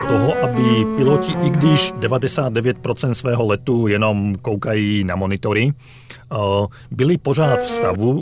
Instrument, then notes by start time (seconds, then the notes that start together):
double bass
0.02 C#4
0.29 B3
0.54 A3
1.05 F#3
1.33 F3
1.60 F#3
2.11 B2
7.42 B3
7.68 A#3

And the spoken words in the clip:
toho, aby piloti, i když 99% svého letu jenom koukají na monitory, eh, byli pořád v stavu